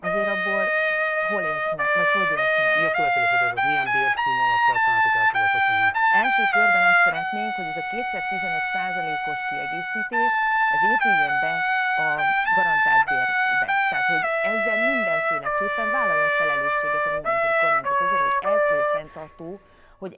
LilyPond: \new Staff \with { instrumentName = "trumpet" } { \time 4/4 \tempo 4 = 101 dis''2. d''4 | dis''4 f''4 g''8 gis''8 ais''4 | a''4 g''4 a''8 g''8 f''4 | fis''1~ |
fis''4 a''4. g''8 fis''4~ | fis''8 g''8 a''4 fis''4 g''8 fis''8 | e''2 d''2~ | d''4 e''4 cis''4 d''4 | }